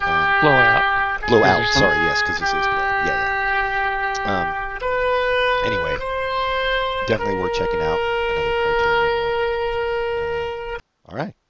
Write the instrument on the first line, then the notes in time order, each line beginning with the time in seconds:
oboe
0.00 G4
1.21 G#4
2.40 G4
4.81 B4
5.99 C5
7.18 A#4